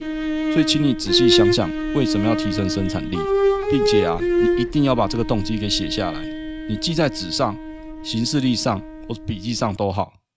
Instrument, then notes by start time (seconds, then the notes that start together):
viola
0.00 D#4
1.07 F4
1.59 D#4
3.14 G4
3.62 G#4
4.19 F4
4.71 D#4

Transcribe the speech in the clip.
所以，请你仔细想想，为什么要提升生产力，并且啊，你一定要把这个动机给写下来，你记在纸上、行事历上或笔记上都好。